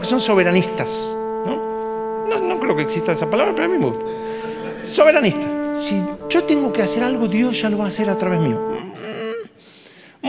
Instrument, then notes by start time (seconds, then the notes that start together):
bassoon
0.00 A3
5.28 D4
6.18 D3
7.95 A3